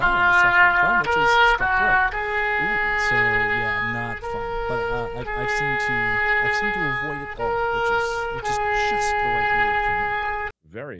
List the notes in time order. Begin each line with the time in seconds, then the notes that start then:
0.00 F4
1.05 A#4
1.58 F#4
2.11 G#4
4.22 A#4
5.25 G#4
7.39 A#4
8.42 G#4